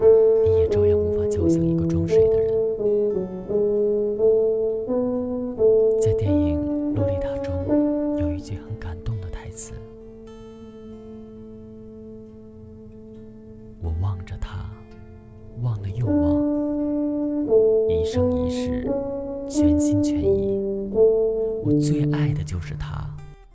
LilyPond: \new Staff \with { instrumentName = "tuba" } { \time 4/4 \tempo 4 = 86 a4 gis4 e4 a4 | gis8 fis8 gis4 a4 b4 | a4 d'4 cis'4 d'4 | a1~ |
a1~ | a2. d'4~ | d'4 a4 b4 cis'4 | d'4 g4 a4 d4 | }